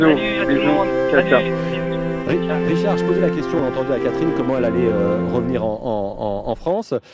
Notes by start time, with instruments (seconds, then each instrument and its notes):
0.00 cello C3, viola E4, violin G4 C5
1.14 cello E3, viola C4
2.25 cello F3, violin A4
2.88 violin F4
3.39 cello C3, violin G4
3.97 viola A#3, violin E4
4.53 cello F2, viola A3, violin C4 F4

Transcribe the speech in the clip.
Salut à tout le monde. Salut. Richard, je posais la question, on a entendu à Catherine comment elle allait euh, revenir en, France.